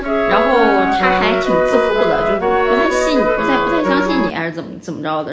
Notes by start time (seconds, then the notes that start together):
0.00 C#4 G#4 C#5 E5
0.27 B3
0.50 A#3 C#4 F#5
0.72 G#3
0.97 F#3 F#4 B4
1.20 A#4 E5
1.44 B3 B4 D#5
1.70 A#3
1.92 G#3 G#4 E5
2.37 A#3 F#4 C#5 F#5
2.64 E5
2.87 B3 D#5
3.12 G#4 B4
3.25 A4
3.36 E3 G#4 C#5
3.82 F#3 F#4 A#4
4.04 E4 G#4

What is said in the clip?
然后他还挺自负的，就不太信，不太不太相信你还是怎么怎么着的。